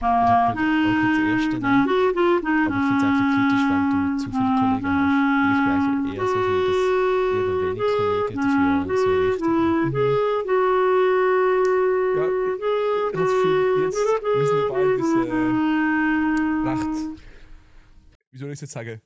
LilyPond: \new Staff \with { instrumentName = "clarinet" } { \time 4/4 \tempo 4 = 112 ais4 dis'2 cis'8 fis'8 | f'8 dis'8 cis'2. | c'4 cis'2~ cis'8 fis'8~ | fis'2~ fis'8 gis'4 cis'8~ |
cis'8 fis'4 e'4 gis'4 fis'8~ | fis'2.~ fis'8 gis'8~ | gis'8 fis'4. gis'16 a'16 gis'4 fis'8 | e'8 dis'2.~ dis'8 | }